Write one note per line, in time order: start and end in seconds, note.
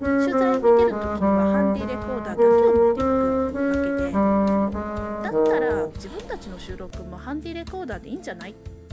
0.00 0.29 C#4
0.30 0.60 C4
0.61 0.89 A#3
0.89 1.19 G#3
1.19 1.78 G3
1.78 2.36 G#3
2.36 2.95 A#3
2.95 3.52 C4
3.52 4.11 C#4
4.12 4.71 G3
4.72 5.30 G#3
5.30 5.89 D#3